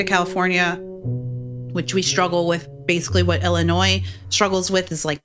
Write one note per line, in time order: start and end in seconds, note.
0.00 1.03 F#3
1.03 2.06 B2
2.06 3.08 C#3
3.08 4.11 F#2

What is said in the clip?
of California, which we struggle with, basically what Illinois struggles with is like